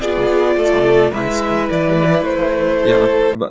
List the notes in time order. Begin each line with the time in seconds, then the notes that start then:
0.00 B3 F4 G#4 D5
0.56 A3 A4
1.10 G#3 E4 B4 E5
1.70 E3 D5
2.20 A3 C5
2.81 A4